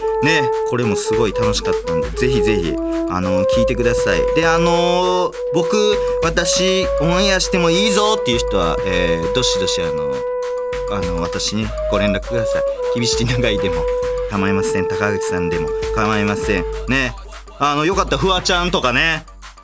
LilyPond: \new Staff \with { instrumentName = "horn" } { \time 4/4 \tempo 4 = 113 a'4. gis'8 a'8 b'8 a'8 b'8 | gis'4 e'4 c''4 b'4~ | b'4. ais'8 b'2 | cis''2 b'2~ |
b'1~ | b'2 dis''4 cis''4 | b'8 a'8 b'2 a'4~ | a'1 | }